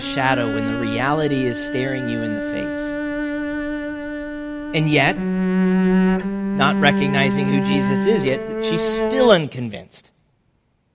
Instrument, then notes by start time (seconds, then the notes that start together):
cello
0.00 C#4
1.03 D4
5.16 F#3
6.20 G3
8.28 A3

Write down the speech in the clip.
shadow when the reality is staring you in the face? And yet, not recognizing who Jesus is yet, she's still unconvinced.